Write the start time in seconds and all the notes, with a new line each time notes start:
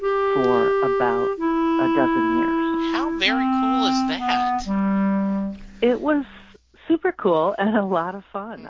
0.00 G4
1.37 E4
3.24 C4
4.16 B3
4.63 G3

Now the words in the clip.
for about a dozen years. How very cool is that? It was super cool and a lot of fun.